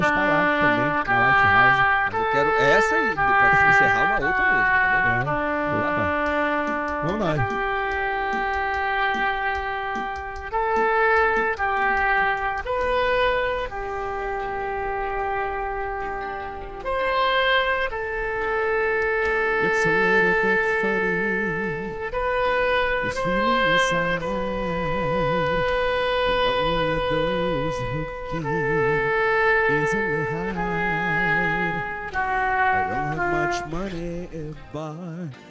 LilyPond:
\new Staff \with { instrumentName = "oboe" } { \time 4/4 \tempo 4 = 57 d'4 g'4 a'4 g'4 | fis'4 d'2 g'4~ | g'2 a'4 g'4 | b'4 g'2. |
c''4 a'2.~ | a'4 b'4 c''4 b'4~ | b'2. a'4~ | a'4 gis'4. fis'4 f'8 | }